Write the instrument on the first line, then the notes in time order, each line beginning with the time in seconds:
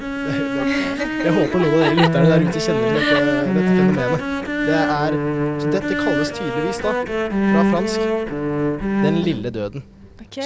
cello
0.00 C#4
0.97 D#4
1.50 E4
1.97 E3
2.52 A3
2.99 D4
3.45 F#3
3.95 B3
4.19 C#4
4.46 D4
4.95 D3
5.81 D4
6.30 A#3
6.81 B3
7.07 A3
7.30 G3
7.77 A3
8.29 D3
8.80 G3